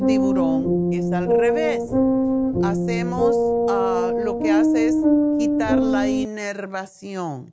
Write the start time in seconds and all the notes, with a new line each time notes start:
0.00 C4
0.64 F3
1.25 A#3
1.91 C4
2.54 F3
3.17 A#3
4.39 D#4
5.01 D4
5.68 C4